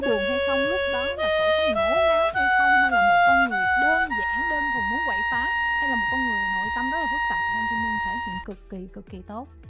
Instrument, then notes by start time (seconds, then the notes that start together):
clarinet
0.01 C#5
1.17 D#5
1.74 E5
2.33 F#5
2.90 F5
3.49 F#5
4.09 A#5